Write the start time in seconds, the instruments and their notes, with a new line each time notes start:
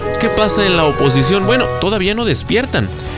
0.00 tuba G#3, trombone G#4, horn B4, trumpet D#5
0.25 tuba F#3
0.47 tuba E3, trumpet C#5
0.71 tuba C#3
0.93 tuba F#3, trombone F#4, horn A#4
1.41 tuba B2, horn B4, trumpet D#5